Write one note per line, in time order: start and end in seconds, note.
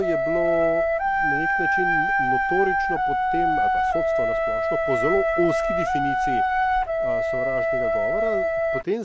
0.00 0.98 E5
0.98 2.95 G5
2.95 3.92 F#5
3.92 5.86 E5
5.86 6.84 F#5
6.86 8.83 E5